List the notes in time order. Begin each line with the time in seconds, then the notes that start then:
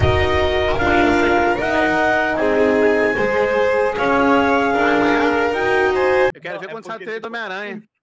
0.00 D#4 F#4 A#4 D#5
0.77 D4 F4 F5
1.59 D#4 F#5
2.36 C4 G#4 G#5
3.15 G#3 G#4 C5
3.96 C#4 C#5 F5
4.73 D4 A#4
5.51 D#4 F#4 G5
5.93 C5 G#5